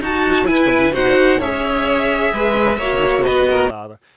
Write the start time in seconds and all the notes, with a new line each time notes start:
0.00 D#4 F#4 A5
0.44 E4 B4 G#5
0.92 D#4 F#4 C5 F#5
1.39 C#4 G#4 C#5 E5
2.33 G#3 B4
2.77 A#3 F#4 C#5
3.23 B3 B4 D#5
3.50 A#4